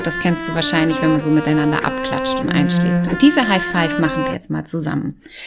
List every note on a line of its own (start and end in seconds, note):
0.00 0.28 F4
0.28 0.59 E4
0.59 0.89 D4
0.89 1.19 C4
1.19 1.82 A#3
1.84 2.45 C4
2.45 3.07 F3
3.12 3.74 F4
3.74 4.03 D4
4.03 4.34 C4